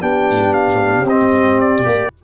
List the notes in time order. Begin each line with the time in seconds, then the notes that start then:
0.00 B3 D4 G4 G5
0.53 F5
1.04 C4 D#5
1.60 D5
1.83 A#3 G4